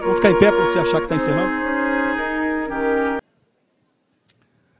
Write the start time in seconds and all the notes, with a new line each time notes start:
0.00 A#3 F4 A#4 C#5
1.07 C4 D#4 G#4 C5
1.62 C#4
2.16 D#4 A#4
2.67 D#3 C#4 G4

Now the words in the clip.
Vamos ficar em pé para você achar que está encerrando?